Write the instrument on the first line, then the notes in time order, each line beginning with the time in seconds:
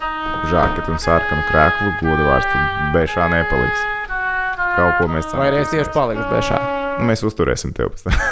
oboe
0.00 D#4
1.01 G#4
2.03 G4
3.06 G#4
4.08 F#4
4.56 F4
5.06 D#4
6.13 C#4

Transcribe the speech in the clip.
žaketu un sarkanu krēklu, godu vārds, tad bēšā nepaliks. Kaut ko mēs Vai arī es tieši palieku bešā? Nu, mēs uzturēsim tevi pēc tam.